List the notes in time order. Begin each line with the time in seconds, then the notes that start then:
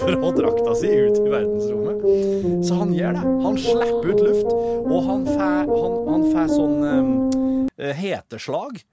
0.00 C4
0.42 A#3
0.82 G#3
2.02 G3
2.42 F3
3.22 C4
3.64 A#3
4.07 G#3
4.44 A#3
4.84 C4
5.26 D4
5.68 A#3
6.06 D#4
6.48 D4
6.90 C4